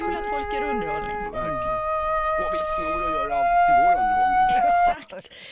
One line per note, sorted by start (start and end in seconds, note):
0.00 1.31 G#4
1.32 3.29 D#5
3.29 3.94 F5
3.94 4.60 F#5
4.60 4.93 F5